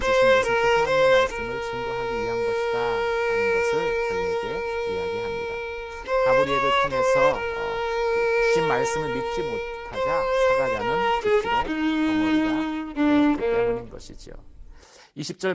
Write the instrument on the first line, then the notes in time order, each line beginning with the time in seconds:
violin
0.01 C5
0.43 A#4
0.85 C5
1.29 A#4
6.06 C5
6.46 C#5
6.90 C5
7.33 A#4
9.93 C5
10.79 A#4
11.22 G#4
11.43 A#4
11.66 D#4
12.95 D4
13.39 A#3